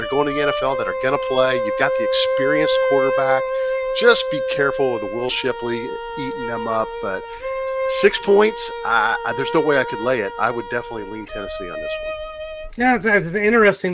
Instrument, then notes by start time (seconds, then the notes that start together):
violin
0.00 D5
0.68 C5
5.29 A#4
7.40 C5
8.08 A#4
11.28 D#5